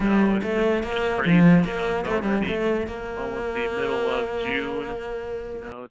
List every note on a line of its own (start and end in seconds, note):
0.00 0.41 G3
0.42 0.83 A3
0.83 1.24 A#3
1.25 1.64 F3
1.64 2.05 A#3
2.05 2.22 A3
2.22 2.43 G3
2.47 2.86 A3
2.86 5.72 A#3